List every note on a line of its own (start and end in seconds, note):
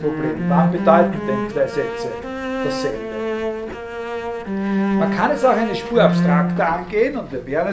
0.00 0.37 D#3
0.38 0.75 F3
0.76 1.13 G3
1.14 1.50 G#3
1.50 2.22 A#3
2.22 2.93 C4
2.93 3.67 A3
3.73 4.45 A#3
4.45 5.20 G3
5.20 5.94 A#3
5.94 6.68 F3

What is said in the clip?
Problem. Wann bedeuten denn zwei Sätze dasselbe? Man kann es auch eine Spur abstrakter angehen und wir werden